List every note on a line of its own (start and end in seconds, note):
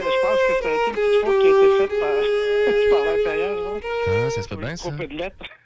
0.00 0.61 C5
0.61 0.93 A#4
0.95 1.25 G#4
1.25 1.89 G4
1.89 3.81 G#4
3.82 4.45 A#4